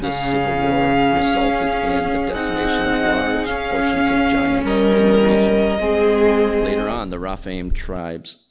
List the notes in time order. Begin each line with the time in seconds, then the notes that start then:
0.00 C#3 C#4 G#4 F5
1.19 C#4
2.33 C4 D#4 F#5
3.45 C#4 F5
4.62 G3 A#4 D#5
5.77 G#3 C4 G#4